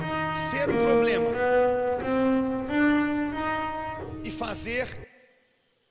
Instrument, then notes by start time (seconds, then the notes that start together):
double bass
0.00 D#4
0.70 A#3
1.33 B3
2.01 C4
2.68 D4
3.32 D#4